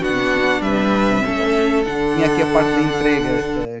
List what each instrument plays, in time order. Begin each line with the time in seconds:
0.00 cello B3, viola D4, violin F#4 F#5
0.60 cello G3, violin B4 E5
1.24 cello A3, viola C#4, violin A4
1.84 cello D3, viola D4, violin F#5